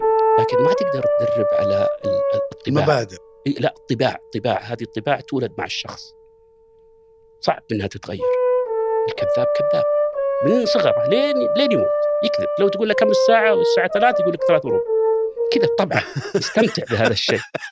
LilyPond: \new Staff \with { instrumentName = "horn" } { \time 4/4 \tempo 4 = 121 a'4 b'8 cis''8 d''2 | cis''4 a'2.~ | a'1~ | a'1~ |
a'8 b'4 a'4 d''4.~ | d''8 cis''4 d''2~ d''8~ | d''2 c''4 ais'4 | dis''8 d''8 c''8 ais'8 a'4 ais'4 | }